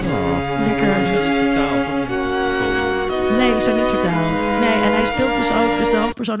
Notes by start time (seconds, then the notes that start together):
0.00 C#3 C#4 G#4
0.07 F5
1.05 C#4
2.07 A#3 F#4 F#5
3.08 B3 D#4 D#5
4.08 G#3 B4 F5
5.11 A#3 D4 A#4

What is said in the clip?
Oh, Die Lekker. nummers zijn niet vertaald, toch? Die, die Bowie-nummers? Nee, die zijn niet vertaald. Nee, en hij speelt dus ook, dus de hoofdpersoon